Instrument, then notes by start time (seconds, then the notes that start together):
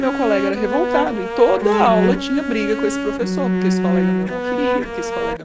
cello
0.00 C#4
0.54 B3
1.07 A#3
1.60 G#3
1.87 F#3
2.14 C#4
3.20 F#3
4.28 B3
4.84 A#3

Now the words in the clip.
meu colega era revoltado e toda aula tinha briga com esse professor, porque esse colega meu não queria, porque esse colega